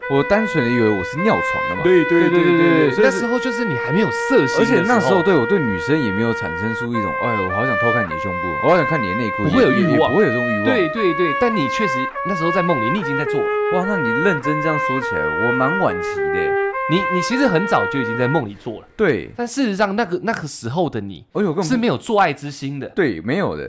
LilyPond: \new Staff \with { instrumentName = "trumpet" } { \time 4/4 \tempo 4 = 104 b'2 c''4 b'4 | c''4 ais'2.~ | ais'1 | c''4 d''4 c''2~ |
c''8 d''8 dis''2 cis''4 | c''4 cis''4 c''8 ais'8 gis'4 | ais'4 c''4 ais'4. gis'8 | g'4 c''4 ais'2 | }